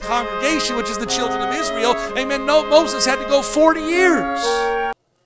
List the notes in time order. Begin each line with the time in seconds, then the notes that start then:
0.00 G#3 G#4 C5 D#5
1.03 C3 D#5 F#5
1.57 C#3 E5
1.82 C#5
2.08 G#3 C5 D#5
3.87 C#4 C#5 F5
4.42 A#3 A#4 G5